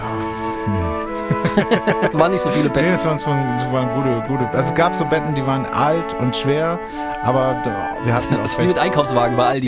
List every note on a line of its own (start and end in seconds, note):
0.00 0.52 A2
0.00 2.12 E4
0.00 1.02 A4
0.00 0.80 C#5
0.55 1.08 A3
0.80 1.05 D5
1.05 1.58 G#3
1.05 1.59 B4
1.05 1.58 E5
1.58 2.11 A3
1.58 2.11 A4
1.58 2.12 C#5
2.11 2.65 B3
2.11 2.64 F#4
2.11 2.64 B4
2.11 2.65 D5
2.64 3.18 C#4
2.64 3.17 E4
2.64 8.49 A4
2.64 3.19 E5
3.18 3.71 D4
3.18 3.72 D4
3.18 3.74 F#5
3.72 4.25 A3
3.72 4.24 C#4
3.72 4.26 E5
4.24 4.50 D3
4.24 5.30 D4
4.24 5.30 F#5
4.50 4.77 E3
4.78 5.04 F#3
5.04 5.30 D3
5.30 6.89 A3
5.30 6.90 C#4
5.30 6.90 E5
6.89 7.96 D4
6.89 7.93 D4
6.89 7.67 F#5
7.67 7.93 G5
7.93 8.49 C#4
7.93 8.73 E4
7.93 9.00 A5
8.49 9.02 B3
8.49 9.31 D5
8.76 9.03 F#4
9.03 9.53 E4
9.03 9.53 G4
9.03 9.53 G5
9.31 9.53 C#5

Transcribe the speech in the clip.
Nee. Waren nicht so viele Nee, Betten. das waren, das waren, das waren gute, gute. Also es gab so Betten, die waren alt und schwer, aber wir hatten auch Das ist wie mit recht. Einkaufswagen bei Aldi.